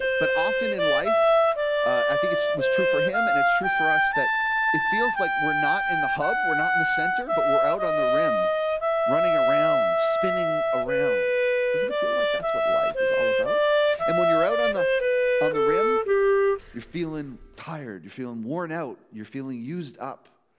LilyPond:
\new Staff \with { instrumentName = "clarinet" } { \time 4/4 \tempo 4 = 116 c''4. d''8 e''4 d''4~ | d''4 c''4 f''4 g''4 | a''2 g''2 | fis''2 e''4 dis''4~ |
dis''4 e''2.~ | e''4 b'2 d''4 | e''4 c''4 d''4 e''4 | d''8 c''8 b'4 a'4 g'4 | }